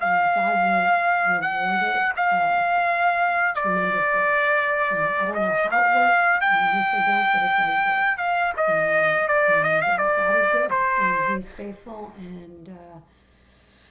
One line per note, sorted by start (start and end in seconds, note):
0.00 1.41 F5
1.41 2.13 F#5
2.16 3.55 F5
3.55 5.33 D5
5.34 5.69 D#5
5.71 6.41 F5
6.41 8.17 G5
8.17 8.53 F5
8.56 9.28 D#5
9.28 9.63 D5
9.63 9.81 D#5
9.81 9.97 F5
9.97 10.69 D5
10.70 11.41 C5